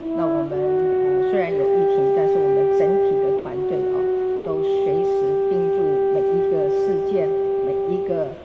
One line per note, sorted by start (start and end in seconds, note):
0.00 0.49 E4
0.49 1.46 F#4
1.46 3.42 G4
3.43 4.42 F#4
4.43 8.36 G4